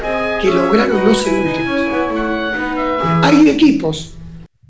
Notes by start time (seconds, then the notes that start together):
0.00 C4 G#4 D#5 G#5
0.45 C#4 C#5 E5
0.78 F#4
0.88 D#4 B4 F#5
1.23 E4 G#5
1.45 D#4
1.65 C#4 C#5
1.91 B3
2.09 A3
2.15 F#5
2.52 B3 D#4 B4
2.76 E5
2.99 E3 G#4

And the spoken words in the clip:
que lograron no ser últimos. Hay equipos